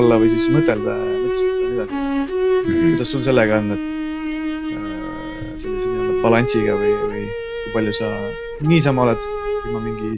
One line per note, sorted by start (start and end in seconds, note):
0.00 0.75 E4
0.75 1.88 F#4
1.89 2.26 C#4
2.28 2.64 F#4
2.64 3.01 E4
3.03 5.63 D#4
5.63 6.38 F#4
6.38 7.11 G#4
7.11 8.61 A#4
8.65 10.14 G#4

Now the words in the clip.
olla või siis mõtelda, mõtiskleda ja nii edasi, eks mm. -hmm. kuidas sul sellega on, et äh, sellise nii-öelda balansiga või, või kui palju sa niisama oled ilma mingi